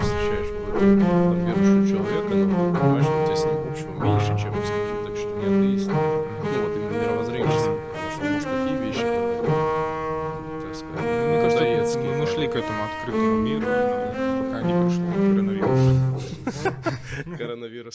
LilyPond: \new Staff \with { instrumentName = "double bass" } { \time 4/4 \tempo 4 = 119 gis4. g8 f4 g4 | gis8 g8 f8 cis8 dis2 | gis,4 gis4.~ gis16 g4 dis16~ | dis8. gis4 ais4 dis4 dis'16~ |
dis'16 d'8 c'4 ais4 dis4~ dis16~ | dis4.~ dis16 ais2~ ais16~ | ais4 dis'4 a4 b4 | c'4 f4 g4 c4 | }